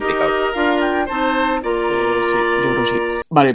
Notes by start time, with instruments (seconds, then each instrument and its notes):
0.00 bassoon D#4, clarinet G4, oboe A#4, flute D#5
0.53 bassoon D4, clarinet F4, flute F5
0.80 flute G5
1.05 bassoon C4, clarinet D#4, oboe C5, flute A5
1.61 bassoon A#3, clarinet F4, oboe D5, flute A#5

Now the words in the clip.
explicado. Eh, sí, yo creo que sí. Vale,